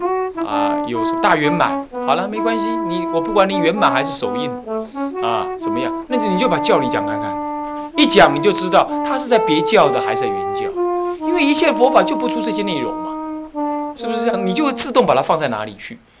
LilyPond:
\new Staff \with { instrumentName = "saxophone" } { \time 4/4 \tempo 4 = 129 fis'8. e'16 d'4 e'4 d'8 cis'8 | b4 e'2~ e'8 d'8 | cis'4 b4 a8 cis'8 fis'4 | e'4 d'2.~ |
d'4 e'2 d'4 | a'4 g'2 f'4 | dis'1~ | dis'4 d'4 ais2 | }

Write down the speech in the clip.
啊，有什么大圆满，好了，没关系，你我不管你圆满还是手印，啊，怎么样？那你就把教理讲看看，一讲你就知道他是在别教的还是在原教的，因为一切佛法就不出这些内容嘛，是不是这样？你就会自动把它放在哪里去？